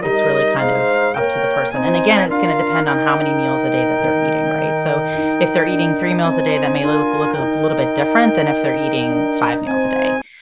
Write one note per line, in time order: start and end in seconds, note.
0.00 0.60 G3
0.00 1.15 D#4
0.00 0.57 A#4
0.00 0.58 D#5
0.58 1.16 G#3
0.58 1.14 C5
0.58 1.14 F5
1.14 1.73 A#3
1.14 1.72 A#4
1.14 1.71 C#5
1.14 1.70 G5
1.70 2.29 C4
1.70 2.29 D#4
1.70 2.25 C5
1.70 2.27 G#5
2.25 2.85 D4
2.25 2.85 F4
2.25 6.21 A#4
2.25 2.86 F5
2.85 3.98 D#4
2.85 6.82 D#4
2.85 6.22 G5
4.00 5.14 D#3
5.14 5.67 D#4
5.67 6.23 D4
6.22 6.80 C4
6.22 6.82 C5
6.22 7.33 G#5
6.80 7.37 D4
6.80 7.37 F4
6.80 9.65 A#4
7.33 10.20 D#4
7.33 9.07 D#4
7.33 9.60 G5
9.07 9.64 D4
9.65 10.21 C4
9.65 10.22 C5
9.65 10.22 G#5